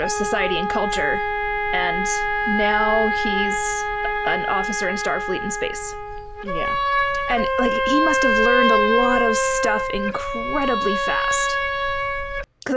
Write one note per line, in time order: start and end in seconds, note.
0.00 6.46 G#4
6.46 7.36 C#5
7.36 10.12 C5
10.12 12.43 C#5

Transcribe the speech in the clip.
of society and culture. And now he's an officer in Starfleet in space. yeah And like he must have learned a lot of stuff incredibly fast. Because